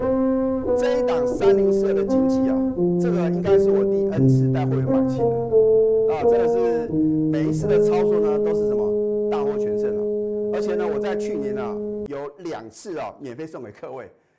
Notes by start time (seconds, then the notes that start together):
0.00 C4
0.66 B3
1.40 G3
2.07 C4
2.76 F3
3.45 G3
4.16 C3
4.86 C4
5.18 A#3
5.49 A3
6.21 A#3
6.88 D#3
7.62 G#3